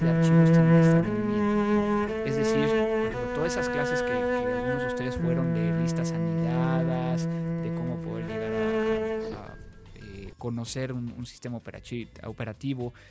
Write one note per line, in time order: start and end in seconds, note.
0.00 1.03 E3
1.05 2.08 G#3
2.08 3.11 A3
3.12 5.18 B3
5.18 8.28 E3
8.28 9.31 A3